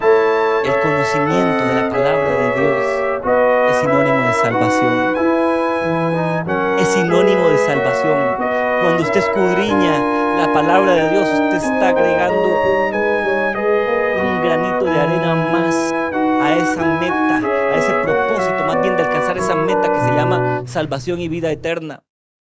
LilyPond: <<
  \new Staff \with { instrumentName = "trumpet" } { \time 4/4 \tempo 4 = 93 a''4 e''4 fis''4 e''4~ | e''4 dis''4 e''4 fis''4 | gis''2 fis''4 e''4~ | e''4 dis''4 e''8 fis''8 gis''4~ |
gis''4 g''4 gis''8 g''8 ais''4 | gis''4 dis''2 gis''4~ | gis''4 fis''4 gis''4 e''4 | fis''8 e''8 d''4 cis''8 b'4. | }
  \new Staff \with { instrumentName = "horn" } { \time 4/4 cis''2 dis''4 cis''4~ | cis''4 b'4. ais'8 b'4~ | b'2 ais'4 b'4 | cis''4 b'4 ais'2~ |
ais'2 c''4 cis''4 | b'8 cis''8 b'2.~ | b'2. cis''4~ | cis''4. b'8 ais'4 fis'4 | }
  \new Staff \with { instrumentName = "trombone" } { \time 4/4 e'4 a'2 gis'4 | g'4 fis'4 e'4 fis'4 | e'4. dis'8 cis'4 gis'4 | fis'2 e'4 f'4~ |
f'4 dis'2.~ | dis'4 gis'4 fis'4 e'4~ | e'4 fis'4 e'8 fis'8 gis'4 | fis'2 e'8 d'4. | }
  \new Staff \with { instrumentName = "tuba" } { \time 4/4 a4 cis'4 c'4 cis'8 b8 | ais4 b4 cis'4 dis'4 | e'4 e4 fis4 gis4 | ais4 b4 cis'4 d'4~ |
d'4 dis'8 d'8 c'8 ais8 gis8 g8 | gis8 g8 gis8 ais8 b4 e4 | e'4 dis'4 e'8 dis'8 cis'8 b8 | ais8 fis8 b4 fis4 b,4 | }
>>